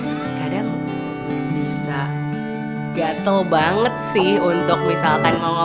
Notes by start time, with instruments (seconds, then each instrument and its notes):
0.00 trombone D4, tuba D4, horn A4, trumpet F#5
1.21 tuba D3
2.97 tuba D4
3.56 tuba C#4, trombone E4, trumpet A5
4.21 trombone D4, tuba D4, trumpet F#5
4.49 trombone A4, horn D5
4.79 tuba A3, horn C#5, trumpet E5
5.10 trombone G4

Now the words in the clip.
kadang bisa gatel banget sih untuk misalkan mau